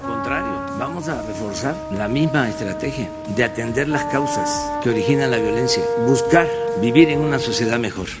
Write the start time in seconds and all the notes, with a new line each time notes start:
0.00 C#4
0.97 D#4
3.89 D4
4.89 A#3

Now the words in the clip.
contrario, vamos a reforzar la misma estrategia de atender las causas que originan la violencia, buscar vivir en una sociedad mejor,